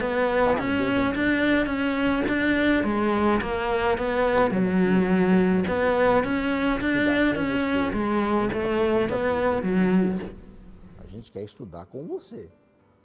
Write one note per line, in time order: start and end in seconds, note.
0.00 0.57 B3
0.58 1.14 C#4
1.14 1.66 D4
1.66 2.23 C#4
2.28 2.84 D4
2.84 3.40 G#3
3.41 3.97 A#3
3.97 4.51 B3
4.51 5.64 F#3
5.68 6.23 B3
6.23 6.80 C#4
6.80 7.35 D4
7.35 7.92 C#4
7.92 8.49 G#3
8.53 9.08 A3
9.08 9.62 B3
9.62 10.19 F#3